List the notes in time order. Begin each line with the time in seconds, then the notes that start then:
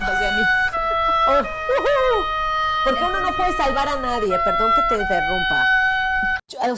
0.00 F#5
0.71 E5
1.43 D#5
4.29 E5
4.98 F#5